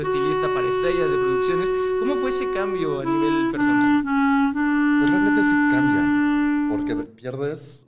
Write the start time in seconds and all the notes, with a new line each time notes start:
0.02 F#4
3.03 E4
3.54 D4
4.03 C#4
4.52 D4